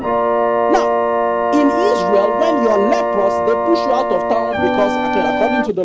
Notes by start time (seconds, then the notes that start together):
0.00 A#3 F4 D5 A#5
4.52 B3 D4 G5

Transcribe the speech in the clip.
Now, in Israel, when you're leprous, they push you out of town because, according to the